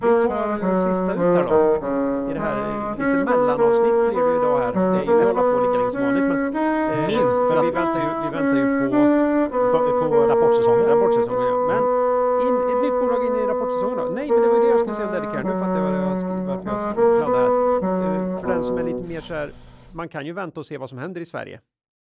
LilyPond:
\new Staff \with { instrumentName = "bassoon" } { \time 4/4 \tempo 4 = 101 ais8 gis8 fis4 f8 dis8 cis4 | gis4 cis'8 b8 ais4 b4 | fis8 ais8 b4 cis'4 dis'4 | b4 e'4 cis'4 d'4 |
b4 ais2 b4~ | b1 | ais4 gis4 fis2 | gis8 ais8 b4 fis4 b,4 | }